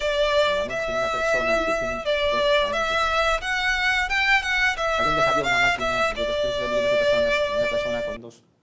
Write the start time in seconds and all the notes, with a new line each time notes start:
0.00 D5
0.69 E5
2.05 D5
2.72 E5
3.41 F#5
4.09 G5
4.42 F#5
4.77 E5
5.43 F5
5.79 E5
6.15 D5